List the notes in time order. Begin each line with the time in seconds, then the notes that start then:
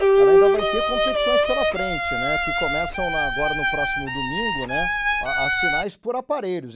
0.00 G4
0.58 D#5
1.15 D5
1.44 D#5
1.74 F5
2.93 G5
4.06 A#5
4.68 G#5
5.25 F#5